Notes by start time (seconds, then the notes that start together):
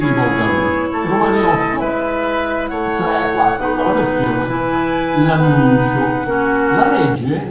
0.00 C#4 E4 G#4 C#5
0.44 B3
0.91 A3 A4
1.33 D#5
1.78 G#3 B4 E5
2.67 A3 C#5 F#5
3.57 B3 D#4 B4
4.47 E3 E4 G#5
5.36 B3 D#4 F#5
6.25 A#3 C#4 F#4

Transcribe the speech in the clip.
rivolga a lui. Romani 8, 3 e 4 dalla versione L'annuncio la legge